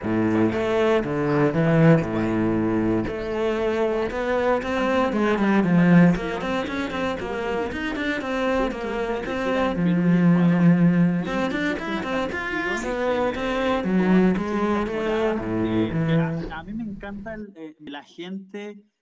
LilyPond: \new Staff \with { instrumentName = "cello" } { \time 4/4 \tempo 4 = 117 a,4 a4 d4 e4 | a,2 a2 | b4 c'4 gis8 g8 f4 | ais8 c'8 cis'8 c'8 ais4 dis'8 d'8 |
c'4 ais4 c'4 f4~ | f2 c'8 d'8 e'8 c'8 | f'4 b4 c'4 fis4 | gis4 a4 a,4 e4 | }